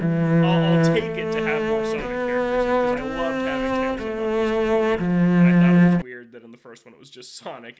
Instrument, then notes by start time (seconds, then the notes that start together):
cello
0.00 E3
0.98 A3
2.01 B3
2.98 C4
3.99 A3
4.99 F3